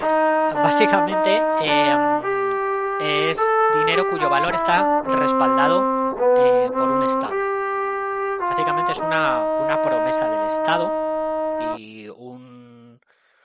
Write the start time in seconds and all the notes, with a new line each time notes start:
0.01 D#4
0.55 D4
1.10 D#4
1.67 D4
2.22 G4
3.37 A4
3.92 G4
4.19 F4
4.50 E4
4.75 D4
5.03 C4
6.18 B3
6.72 C4
7.30 G4
8.40 F4
8.98 D#4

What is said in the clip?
básicamente em, es dinero cuyo valor está respaldado eh, por un Estado. Básicamente es una, una promesa del Estado y un,